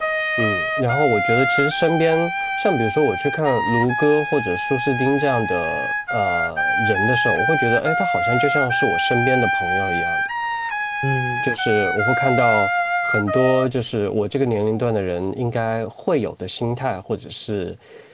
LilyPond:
\new Staff \with { instrumentName = "trumpet" } { \time 4/4 \tempo 4 = 140 dis''2 f''2 | g''1 | ais''4 gis''2.~ | gis''2~ gis''16 f''4 g''8.~ |
g''16 gis''4 g''4 f''4.~ f''16~ | f''16 g''2.~ g''8. | ais''4 gis''2 fis''4 | f''2. dis''4 | }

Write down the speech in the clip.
嗯，然后我觉得其实身边像比如说我去看卢哥或者苏斯丁这样的呃人的时候，我会觉得哎，他好像就像是我身边的朋友一样的，嗯，就是我会看到很多就是我这个年龄段的人应该会有的心态，或者是